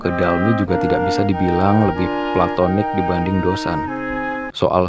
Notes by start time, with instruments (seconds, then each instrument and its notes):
0.00 bassoon C4, clarinet C4, oboe G4, flute D#5
0.66 bassoon A#3, clarinet D4, oboe A#4, flute F5
1.30 clarinet D#4, bassoon D#4, flute G5
1.93 bassoon D4, clarinet F4, flute G#5
2.59 clarinet D#4, bassoon D#4, flute G5
3.24 flute A#5
3.86 bassoon C4, oboe G#4, flute G#5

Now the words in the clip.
ke Dalmi juga tidak bisa dibilang lebih platonik dibanding Dosan. Soal